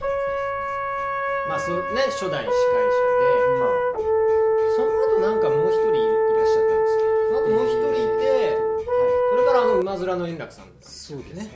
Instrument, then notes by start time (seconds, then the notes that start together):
horn
0.00 C#5
2.46 B4
3.94 A4
8.86 B4